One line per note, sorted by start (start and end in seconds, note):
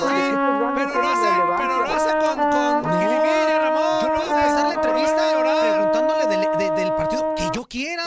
0.01 0.93 C#4
0.93 1.88 F4
1.92 2.36 D#4
2.36 2.83 D4
2.85 4.26 D#4
4.27 4.74 D4
4.74 7.57 D#4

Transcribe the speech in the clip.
Sí, sí, pero lo hace, pero lo hace con, con No, jiribilla, Ramón. yo puedo hace empezar la entrevista preguntándole del, de- del partido que yo quiera.